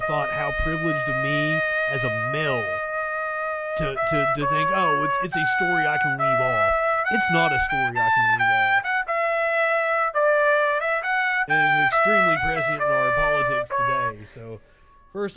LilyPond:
\new Staff \with { instrumentName = "trumpet" } { \time 4/4 \tempo 4 = 136 dis''1~ | dis''1~ | dis''4 e''4 cis''2 | fis''2 e''2 |
fis''4. g''8 a''4 g''4 | fis''8 e''2~ e''8 d''4~ | d''8 e''8 fis''4 g''4 e''4 | fis''8 e''8 d''2 cis''4 | }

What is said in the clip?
thought how privileged of me as a male to to to think, oh, it's it's a story I can leave off. It's not a story I can leave off. And it's extremely prescient in our politics today. So, first